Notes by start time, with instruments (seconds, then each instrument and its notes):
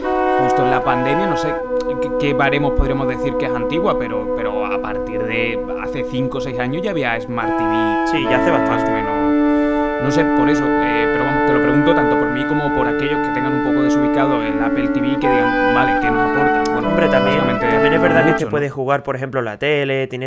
0.00 bassoon D#4, clarinet F#4, oboe B4, flute F#5
0.82 clarinet E4, bassoon E4, flute G#5
1.60 bassoon B3, clarinet D#4, flute F#5
7.38 bassoon E4, clarinet E4, flute G#5
8.21 bassoon C#4, oboe A4, flute E5
9.01 bassoon D4, clarinet D4, flute F#5
10.61 bassoon D3
13.64 bassoon D4
14.40 bassoon C#4
15.19 bassoon B3, oboe B4, flute G5
16.00 bassoon A3, oboe F#4, flute F#5
16.82 bassoon G3, oboe B4, flute E5
17.59 bassoon A3, clarinet C#4, oboe A4
18.02 oboe G4